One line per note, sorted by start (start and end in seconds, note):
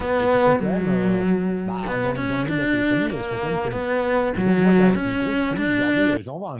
0.00 0.59 B3
0.59 1.83 F#3
1.86 2.16 B3
2.16 2.47 C#4
2.48 3.10 D4
3.10 3.71 A#3
3.71 4.33 B3
4.36 4.94 F#3
4.94 5.56 C#4
5.56 6.17 D4